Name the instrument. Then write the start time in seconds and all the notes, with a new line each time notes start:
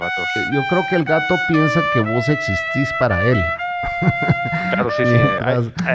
trumpet
0.00 F#5
0.51 G5
1.06 F#5
1.53 D5
2.05 E5
3.08 D5
3.31 E5
3.58 F5
4.87 D5